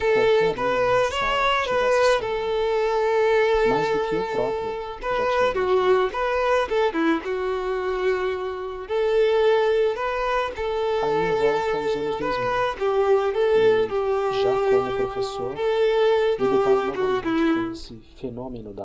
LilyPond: \new Staff \with { instrumentName = "violin" } { \time 4/4 \tempo 4 = 108 a'4 b'4 cis''4 b'4 | a'1~ | a'4 b'4 fis'4 b'4 | a'8 e'8 fis'2. |
a'2 b'4 a'4~ | a'2 b'4 g'4 | a'4 g'2. | a'4. g'4 fis'8 e'4 | }